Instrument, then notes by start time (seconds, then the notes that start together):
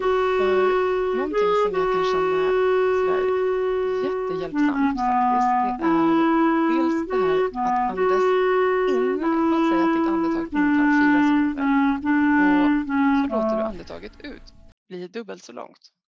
clarinet
0.00 F#4
1.30 G#4
1.70 F#4
4.51 D4
4.71 C#4
4.93 B3
5.79 E4
7.06 F#4
7.51 B3
7.93 F#4
9.18 E4
10.52 D4
11.55 C#4
12.02 D4
12.85 C#4
13.27 A3